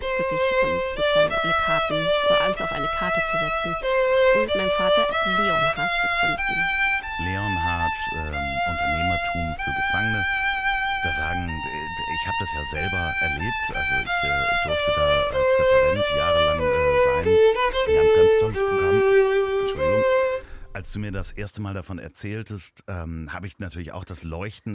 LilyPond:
\new Staff \with { instrumentName = "violin" } { \time 4/4 \tempo 4 = 94 c''4. d''8 e''4 d''4 | e''2 c''4 d''4 | e''4 f''4 g''4 a''4~ | a''4 f''2 g''4~ |
g''2 ais''2 | g''4 a''8 g''8 f''4 d''4 | c''4 d''4 b'4 a'8 b'16 c''16 | a'4 g'2 c''4 | }